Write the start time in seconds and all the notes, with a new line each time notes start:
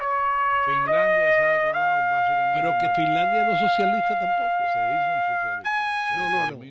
0.00 C#5
0.87 D#5
1.73 F5
5.64 G#5